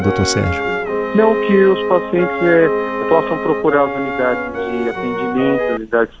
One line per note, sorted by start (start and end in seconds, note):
0.00 0.43 A#3
0.00 0.86 C#4
0.00 0.44 F#4
0.00 0.43 F#5
0.43 0.64 G#3
0.43 4.52 G#4
0.43 0.85 F5
0.65 0.86 F#3
0.85 2.15 G#3
0.85 2.15 C4
0.85 2.13 D#5
2.15 2.57 C#4
2.15 2.59 C#4
2.15 2.58 F5
2.57 3.64 G#3
2.57 3.65 C4
2.57 3.65 D#5
3.65 4.93 C#4
3.65 4.31 C#4
3.65 4.52 F5
4.31 4.53 B3
4.53 4.94 A#3
4.53 4.94 F#4
4.53 5.36 F#5
4.94 5.37 F#3
4.94 5.58 F#4
4.94 5.37 A#4
5.36 5.77 B3
5.36 5.77 B4
5.36 5.77 D#5
5.58 5.77 G#4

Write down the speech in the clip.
doutor Sérgio? Não, que os pacientes é, possam procurar as unidades de atendimento, as unidades